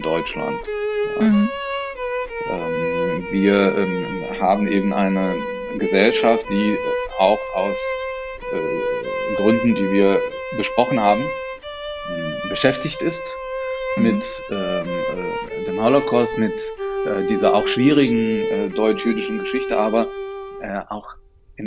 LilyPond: \new Staff \with { instrumentName = "violin" } { \time 4/4 \tempo 4 = 93 b'8 ais'8 gis'4 cis''4 b'8 ais'8 | b'4 ais'2 b'4~ | b'4 a'4 b'4 c''4~ | c''4 b'4 c''4 b'4 |
c''2 d''2 | c''2~ c''8 d''8 c''8 ais'8 | a'2 g'2 | a'4 g'2. | }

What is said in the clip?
Deutschland. Ja. Mhm. Ähm, wir ähm, haben eben eine Gesellschaft, die auch aus äh, Gründen, die wir besprochen haben, beschäftigt ist mhm. mit ähm, äh, dem Holocaust, mit äh, dieser auch schwierigen äh, deutsch-jüdischen Geschichte, aber äh, auch in